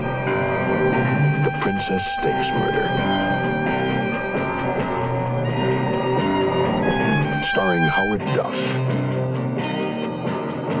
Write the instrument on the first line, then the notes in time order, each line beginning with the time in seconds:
violin
0.00 G5
5.44 A#5
6.82 G#5
7.24 G5